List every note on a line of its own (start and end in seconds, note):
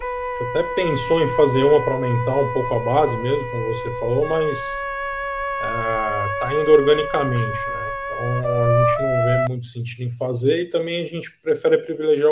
0.00 4.21 B4
4.21 8.42 C#5
8.43 8.95 D5
8.95 9.47 E5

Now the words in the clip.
a gente até pensou em fazer uma para aumentar um pouco a base mesmo, como você falou, mas está é, indo organicamente, né? Então a gente não vê muito sentido em fazer e também a gente prefere privilegiar